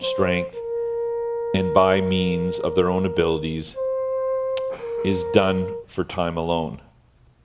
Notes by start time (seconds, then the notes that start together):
0.00 C5
0.53 A#4
3.74 C5
4.79 A#4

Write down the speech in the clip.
strength and by means of their own abilities is done for time alone.